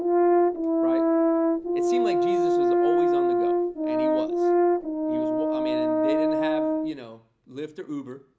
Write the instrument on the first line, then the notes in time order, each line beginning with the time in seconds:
horn
0.00 F4
0.54 E4
1.64 F4
3.75 D#4
4.27 F4
4.83 D#4